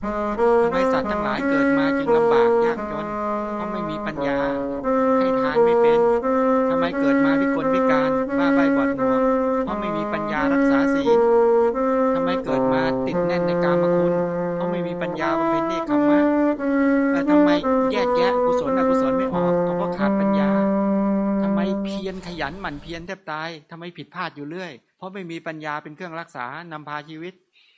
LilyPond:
\new Staff \with { instrumentName = "bassoon" } { \time 4/4 \tempo 4 = 87 gis8 ais8 c'8 gis8 cis'4 ais4 | gis2 cis4 c'4 | ais4 c'4 cis'4 c'4 | cis'4 c'4 gis4 cis'4 |
ais4 c'4 c4 f4~ | f2 e'4 d'4 | cis'4 d'8 c'8 b4 c'4 | f4 g2. | }